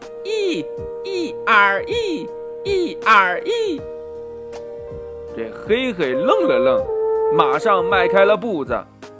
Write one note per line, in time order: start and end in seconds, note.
0.00 6.08 A#4
6.10 6.85 C5
6.85 7.59 A4
7.59 8.35 A#4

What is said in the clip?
一、一、二、一、一、二、一。这黑黑愣了愣，马上迈开了步子。